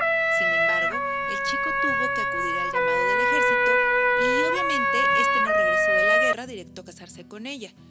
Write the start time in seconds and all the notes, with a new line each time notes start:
0.00 E5
0.91 C#5
2.73 B4
4.55 C#5
5.46 D#5